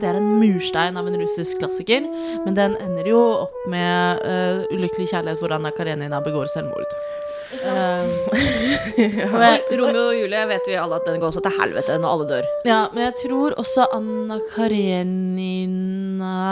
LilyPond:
\new Staff \with { instrumentName = "horn" } { \time 4/4 \tempo 4 = 128 gis'4 fis'4 gis'4 fis'4 | e'4. a'8 cis''4. b'8 | a'1~ | a'4 d''2. |
c''2 d''8 e''8 a'8 b'8 | c''2 b'4 c''4 | g'4 c''4 d''4 g'8 a'8 | b'4 c''4 b'8 a'8 gis'4 | }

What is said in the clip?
Det er en murstein av en russisk klassiker. Men den ender jo opp med uh, ulykkelig kjærlighet hvor Anna Karenina begår selvmord. Um, ja. Romeo og Julie vet vi alle at den går også til helvete når alle dør. ja, men jeg tror også Anna Karenina